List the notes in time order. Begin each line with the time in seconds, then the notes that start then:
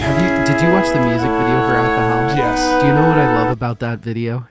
0.00 C#4 E4 G#4 E5
0.59 B3
1.17 A3 C#5 F#5
2.36 B3 D#4 B4
2.95 A4